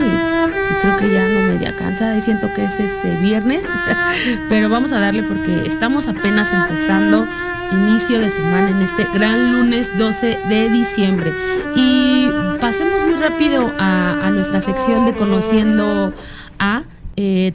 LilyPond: \new Staff \with { instrumentName = "cello" } { \time 4/4 \tempo 4 = 119 e'4 g'4 a'4 g'4~ | g'2.~ g'16 f'8.~ | f'16 dis'2.~ dis'8.~ | dis'16 f'4 dis'4 f'4.~ f'16~ |
f'16 g'4 f'2 g'8.~ | g'2~ g'16 fis'8. d'4~ | d'4 g'4 e'4 d'4~ | d'4 c'4 a4 d'4 | }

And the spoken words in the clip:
y, creo que ya no media cansada y siento que es este viernes, pero vamos a darle porque estamos apenas empezando inicio de semana en este gran lunes 12 de diciembre. Y pasemos muy rápido a, a nuestra sección de conociendo a. Eh,